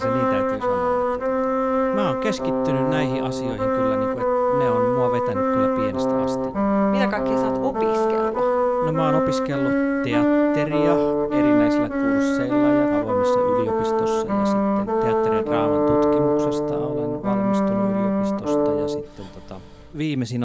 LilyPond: \new Staff \with { instrumentName = "bassoon" } { \time 4/4 \tempo 4 = 101 c'4 b4 c'2 | c2 c'4 b4~ | b4 c'4 c4 g4 | c4 a4 b4 c'4 |
cis'4 d'4 d4 d'4 | cis'4 d'4 b4 a4 | g4 a4 d2~ | d4 g2 d4 | }